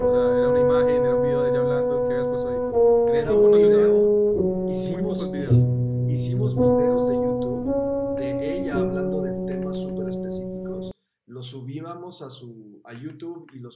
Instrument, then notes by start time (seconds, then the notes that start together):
tuba
0.00 B3
2.72 A#3
3.27 G#3
4.37 F#3
5.49 B2
6.57 B3
7.65 C#4
8.73 F#3